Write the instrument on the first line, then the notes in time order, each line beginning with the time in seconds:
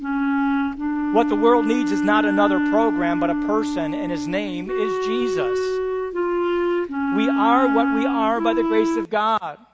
clarinet
0.00 C#4
0.76 D4
4.65 F#4
6.12 F4
6.88 C#4
8.35 E4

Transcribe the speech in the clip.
What the world needs is not another program, but a person, and his name is Jesus. We are what we are by the grace of God.